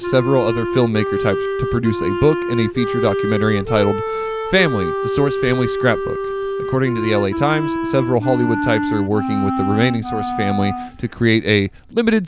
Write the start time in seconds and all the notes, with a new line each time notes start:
0.00 F4
0.91 G4
1.81 F4
2.74 G4
3.64 A4
4.55 G4
6.82 F4
7.29 E4
8.19 D4
9.09 C4
10.00 B3